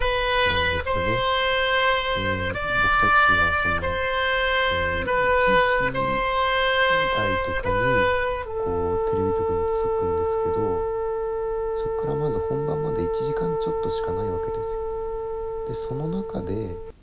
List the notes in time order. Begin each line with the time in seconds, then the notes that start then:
0.00 B4
0.85 C5
2.54 D5
3.81 C5
5.06 B4
5.94 C5
7.63 B4
8.45 A4